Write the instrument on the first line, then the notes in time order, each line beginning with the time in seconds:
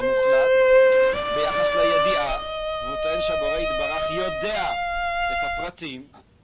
violin
0.00 C5
1.12 D5
2.26 D#5
4.53 F5